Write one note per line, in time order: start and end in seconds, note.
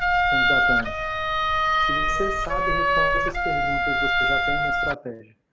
0.00 0.82 F5
0.84 2.48 D#5
2.48 3.30 C#5
3.34 4.94 F5